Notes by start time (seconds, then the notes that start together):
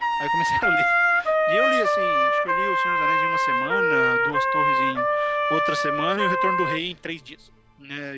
0.00 A#5
0.62 F5
1.25 D#5
1.84 D5
2.47 C5
3.70 A#4
4.33 C5
4.95 D5
6.19 C5